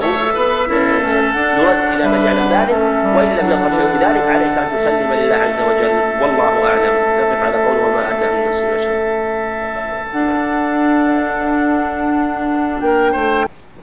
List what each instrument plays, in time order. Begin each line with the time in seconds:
0.00 bassoon A3, clarinet A4, oboe C#5, flute E5
0.34 bassoon B3, oboe B4
0.67 bassoon C#4, clarinet E4, oboe A4
1.00 bassoon A3, clarinet C#4
1.32 bassoon D4, clarinet D4, flute F#5
2.00 bassoon G3, oboe B4, flute E5
2.36 flute F#5
2.53 flute G5
2.68 bassoon A3, clarinet C#4, oboe A4, flute E5
3.02 bassoon G3
3.37 bassoon F#3, clarinet D4, flute F#5
3.68 bassoon E3
4.03 bassoon D3
4.68 bassoon A3, clarinet C#4, flute E5
10.11 bassoon D4, clarinet D4, flute F#5
12.80 bassoon A#3, oboe A#4, flute G5
13.12 bassoon A3, oboe C5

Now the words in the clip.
آه، يرد إلى من يعلم ذلك وإن لم يظهر شيء من ذلك عليك أن تسلم لله عز وجل. والله أعلم. نقف على قوله وما أتى من نص من أشرف نعم.